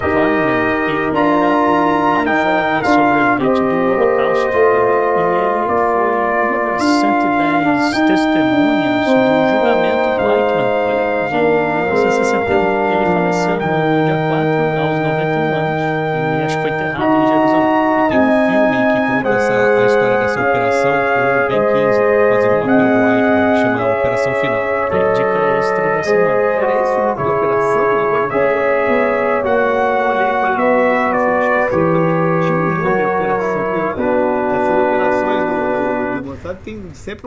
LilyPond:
<<
  \new Staff \with { instrumentName = "trumpet" } { \time 4/4 \tempo 4 = 53 dis''4 ais''4 g''8 f''8 dis''4~ | dis''4 d''4 f''4 g''4~ | g''4 f''2. | g''2. ais''4 |
gis''4 fis''4 f''4 dis''4 | fis''4 e''4 dis''2 | cis''4 e''4 fis''4 e''8 d''8 | cis''2 b'2 | }
  \new Staff \with { instrumentName = "horn" } { \time 4/4 ais'2. c''4~ | c''4 ais'2. | c''2 ais'2~ | ais'2. dis''4~ |
dis''4 c''4 cis''4 c''4 | dis''4 cis''2 c''4 | gis'4 cis''2 b'4~ | b'4 ais'4 fis'2 | }
  \new Staff \with { instrumentName = "trombone" } { \time 4/4 g'4 f'4 dis'8 f'8 g'4 | f'2~ f'8. d'16 dis'4~ | dis'2 d'8 c'8 d'4 | dis'2. fis'4 |
dis'4 gis'2.~ | gis'2 a'4 gis'8 fis'8 | e'4 gis'4 fis'2 | g'4 fis'8 e'8 d'2 | }
  \new Staff \with { instrumentName = "tuba" } { \time 4/4 dis'4 d'4 dis'8 d'8 c'8 ais8 | a4 ais4 d'4 dis'8 d'8 | c'8 ais8 gis4 ais8 gis8 g8 f8 | dis2. dis'4 |
c'4 gis4 cis'4 gis4 | c'4 cis'4 fis4 gis4 | cis4 cis'8 b8 ais4 b4 | e4 fis4 b2 | }
>>